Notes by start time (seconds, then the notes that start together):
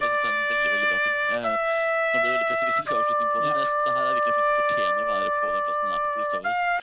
0.00 D5
1.43 E5
2.86 D5
6.43 F5